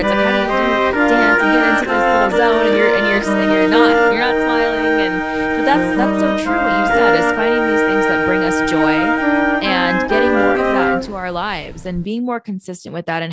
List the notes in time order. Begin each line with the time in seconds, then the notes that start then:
0.00 G3 G4 B4 D5
0.46 C4 C5 D#5
0.92 D4 F4 A#4 F5
1.37 D#4 G5
1.60 D4
1.85 C4 F4 A4 F5
2.30 A#3 D4 A#4 D5
2.52 D#4
2.76 F4
2.99 G#3
3.22 G3 D#4 D#5
3.46 D#3
3.70 A#3 F5
3.92 D4
4.11 D#3 D#4 G5
5.72 F3
5.94 G3
6.01 D#5
6.44 G#3 C5 F5
6.89 A#3 D4 A#4
7.34 D#3 D#4 G5
8.73 D#4
8.95 F5
9.16 D4 G5
9.62 C4 C5 G#5
10.08 B3 D4 G4 G5
10.33 F5
10.55 C4 D#5
10.76 F5